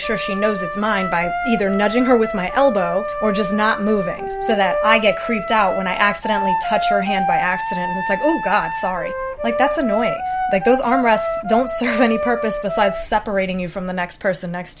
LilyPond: \new Staff \with { instrumentName = "flute" } { \time 4/4 \tempo 4 = 147 d''2 e''4 f''4 | e''2 d''2~ | d''2~ d''16 g'4 d''8.~ | d''16 e''2. a''8.~ |
a''16 f''4 g''4 a''4.~ a''16~ | a''2 c''4 d''4 | e''4 fis''4 g''8 f''8 e''4 | f''8 e''8 d''2 e''4 | }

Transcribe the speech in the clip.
sure she knows it's mine by either nudging her with my elbow or just not moving so that I get creeped out when I accidentally touch her hand by accident and it's like, "Oh god, sorry." Like that's annoying. Like those armrests don't serve any purpose besides separating you from the next person next